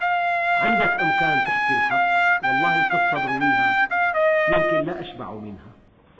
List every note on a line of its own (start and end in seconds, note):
0.00 0.98 F5
0.98 1.45 G5
1.45 1.90 G#5
1.90 2.39 F5
2.42 2.90 G5
2.90 3.14 F5
3.15 3.27 G5
3.27 3.39 G#5
3.40 3.88 G5
3.90 4.13 F5
4.13 4.86 D#5